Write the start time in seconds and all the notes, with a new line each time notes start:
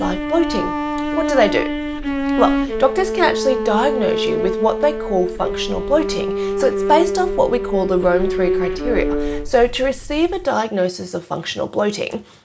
0.00 D4
2.03 C#4
2.68 A3
5.41 G3
8.09 F#3
8.78 D3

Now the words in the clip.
like bloating. What do they do? Well, doctors can actually diagnose you with what they call functional bloating. So it's based off what we call the Rome 3 criteria. So to receive a diagnosis of functional bloating,